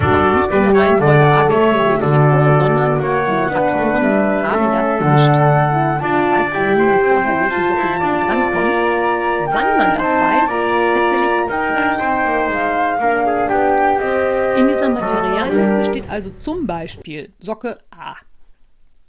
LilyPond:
<<
  \new Staff \with { instrumentName = "flute" } { \time 4/4 \tempo 4 = 120 d''4. e''8 fis''4 e''4 | d''2 fis''2 | e''2 fis''2 | a''4 g''2 a''4~ |
a''4 ais''2 g''4 | a''4 ais''2 g''4~ | g''4 f''2 g''4 | dis''2~ dis''8 d''16 c''16 ais'4 | }
  \new Staff \with { instrumentName = "trumpet" } { \time 4/4 a'4 b'8 cis''8 d''4 cis''4 | a'2 cis''4 b'4~ | b'4 a'2. | d''4. c''2~ c''8 |
d''2. ais'4 | c''4 d''2 ais'4 | c''2 ais'8 gis'8 g'4~ | g'2 a'4 g'4 | }
  \new Staff \with { instrumentName = "horn" } { \time 4/4 fis'4 g'4 a'4. g'8 | fis'2~ fis'8 e'8 d'4~ | d'4 cis'4 d'4. e'8 | f'4 g'4. e'8 f'4~ |
f'2. dis'4~ | dis'4 f'2 dis'4~ | dis'2 d'2 | c'2 a4 d'4 | }
  \new Staff \with { instrumentName = "double bass" } { \time 4/4 d'4 g4 d4 a4 | d2 ais4 b8 a8 | g4 a4 d2 | d'4 e'4 c'4 f'8 e'8 |
d'8 c'8 ais2 dis'8 d'8 | c'4 ais2 dis'8 d'8 | c'8 ais8 gis4 ais4 b4 | c'2 fis4 g4 | }
>>